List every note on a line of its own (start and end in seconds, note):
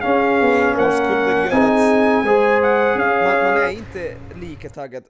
0.00 1.50 C#4
0.00 0.41 C#4
0.00 0.74 G#4
0.00 0.74 F5
0.41 0.75 B3
0.74 1.49 A#3
0.74 1.48 A#4
0.74 1.50 F#5
1.50 2.22 C4
1.50 2.25 D#4
1.50 2.24 G#4
1.50 2.61 G#5
2.22 2.95 G#3
2.22 3.74 G#4
2.22 2.98 C5
2.62 2.98 F#5
2.95 3.69 C#4
2.95 3.73 C#5
2.95 3.72 F5